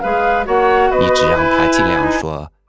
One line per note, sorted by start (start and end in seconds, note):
0.00 0.47 G#3
0.00 0.45 G#4
0.00 0.46 B4
0.00 0.44 F5
0.45 0.90 A#3
0.45 1.33 F#4
0.45 0.90 C#5
0.45 0.91 F#5
0.90 1.34 B3
0.90 2.22 B4
0.90 1.35 D#5
1.34 2.22 E4
1.34 2.00 E4
1.34 2.22 G#5
2.00 2.22 D#4